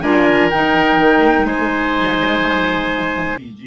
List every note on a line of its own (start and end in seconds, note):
0.00 0.50 D4
0.00 0.51 F4
0.00 1.46 A#4
0.00 0.48 G#5
0.49 3.38 D#4
0.49 0.98 D#4
0.49 1.45 G5
0.98 1.45 D#3
1.45 3.37 G#3
1.45 3.38 C5
1.45 3.37 G#5